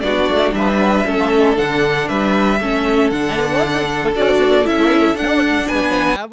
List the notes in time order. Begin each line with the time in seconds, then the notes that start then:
0.00 B3 D4 F#4 D5
0.29 A3
0.51 G3 B4 E5
1.05 A3 C#4 A4
1.55 D3 D4 F#5
2.08 G3 B4 E5
2.59 A3 C#4 A4
3.10 D3 D4 F#5
4.13 D4 F#4 D5
4.64 C#4 E4 E5
5.15 D4 F#5
5.67 B3 B4 G#5